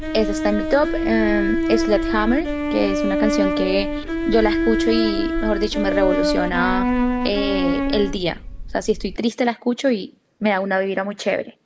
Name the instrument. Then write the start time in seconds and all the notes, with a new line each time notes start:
viola
0.00 D#4
0.82 E4
2.43 D4
4.07 E4
5.73 D4
6.51 B3
7.33 C#4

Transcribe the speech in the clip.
Esa está en mi top. Um, Hammer, que es una canción que yo la escucho y, mejor dicho, me revoluciona eh, el día. O sea, si estoy triste la escucho y me da una vibra muy chévere.